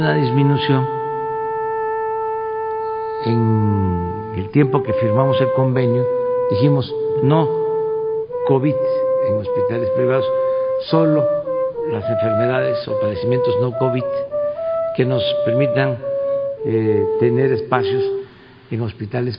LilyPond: \new Staff \with { instrumentName = "horn" } { \time 4/4 \tempo 4 = 105 a'1~ | a'1 | g'8 c''4. b'2 | a'2~ a'8 b'8 c''4~ |
c''8 b'8 c''2 d''4 | c''8 ais'8 e''4 d''8 c''8 b'4 | e''8 cis''8 d''8 e''8. d''4.~ d''16 | cis''4 a'2 g'4 | }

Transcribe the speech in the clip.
una disminución en el tiempo que firmamos el convenio, dijimos no COVID en hospitales privados, solo las enfermedades o padecimientos no COVID que nos permitan eh, tener espacios en hospitales